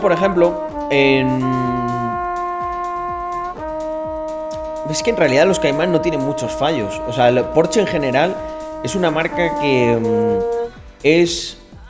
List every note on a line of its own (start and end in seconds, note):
0.00 0.36 F4
0.36 0.71 D#4
0.71 1.40 D4
1.40 3.55 F4
3.56 9.28 D#4
9.29 9.98 D4
9.98 10.69 A#3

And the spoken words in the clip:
por ejemplo, en... Es que en realidad los Cayman no tienen muchos fallos. O sea, el Porsche en general es una marca que mm, es...